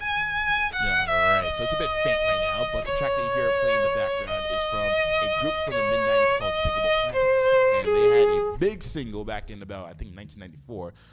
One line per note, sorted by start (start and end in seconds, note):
0.00 0.71 G#5
0.72 1.06 F#5
1.06 1.42 E5
1.42 2.84 D#5
2.85 4.27 C#5
4.27 5.70 D#5
5.71 6.40 C#5
6.40 7.12 D#5
7.12 7.83 C5
7.84 8.55 G#4